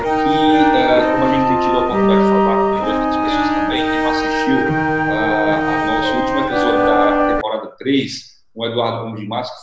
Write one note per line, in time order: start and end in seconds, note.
0.00 0.49 D#4
0.00 1.43 D#4
0.00 0.92 A#4
0.00 0.96 G5
0.50 0.96 D4
0.97 1.89 C4
0.97 3.74 D#5
0.97 1.89 A5
1.44 1.90 F4
1.89 2.79 G3
1.89 2.80 G4
1.89 2.83 A#5
2.79 3.25 C4
2.79 6.49 D#4
2.79 3.72 G#5
3.26 3.72 D4
3.72 4.66 D#4
3.72 6.03 A#4
3.72 7.41 G5
4.68 5.56 D#3
5.56 6.48 D#4
6.03 6.49 C5
6.48 7.40 B3
6.48 7.41 D4
6.48 7.41 D5